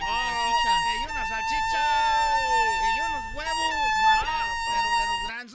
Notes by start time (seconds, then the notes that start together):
0.00 A#5
1.08 A5
3.44 A#5
3.71 A5
4.25 A#5